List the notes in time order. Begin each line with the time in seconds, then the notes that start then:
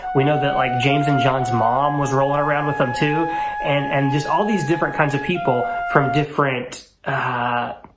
0.00 F#5
0.88 F5
1.34 F#5
1.78 G#5
5.34 F5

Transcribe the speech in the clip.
We know that like James and John's mom was rolling around with them too. And, and just all these different kinds of people from different, uh,